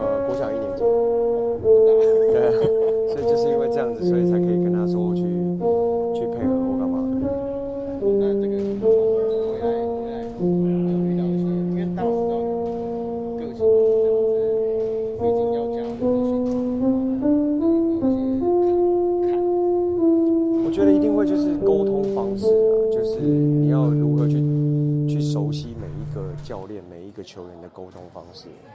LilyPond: \new Staff \with { instrumentName = "tuba" } { \time 4/4 \tempo 4 = 75 cis'4 ais4 a2 | ais4 f2 ais4 | c'4 cis'4 g4 a4 | ais4 f2 ais4~ |
ais4 a2 ais4 | b4 c'8 d'8 e'8 c'8 f'4~ | f'4 e'4 d'4 g4 | a4 d2. | }